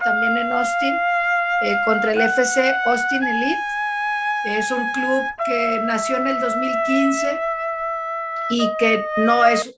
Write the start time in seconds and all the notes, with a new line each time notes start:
0.00 F5
2.15 F#5
3.20 G#5
5.38 E5
8.59 D#5